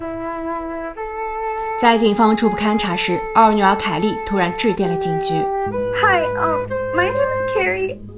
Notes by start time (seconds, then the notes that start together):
0.00 E4
0.96 A4
1.91 G#4
2.86 A4
4.77 G4
5.71 B4
6.69 C5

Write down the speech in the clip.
在警方初步勘查时，二女儿凯莉突然致电了警局。Hi, um. My name is Carrie,